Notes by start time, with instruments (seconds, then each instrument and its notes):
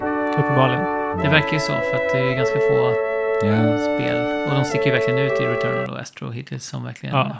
0.00 tuba D4, trombone F#4, horn A4, trumpet D5
1.17 tuba C#4, trombone E4, trumpet E5
1.77 horn B4
2.36 tuba A3, trombone A4, horn C#5
3.52 tuba D4, horn D5, trumpet F#5
4.67 tuba A3, horn C#5, trumpet E5
5.28 trombone G4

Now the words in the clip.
uppenbarligen. Det verkar ju så, för att det är ju ganska få Ja, spel. Och de sticker ju verkligen ut i Returnal och Astro hittills som verkligen Ja.